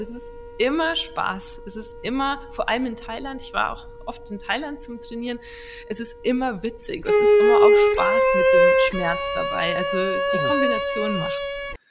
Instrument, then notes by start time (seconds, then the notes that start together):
violin
0.00 A#4
7.06 G#4
7.96 C5
8.92 C#5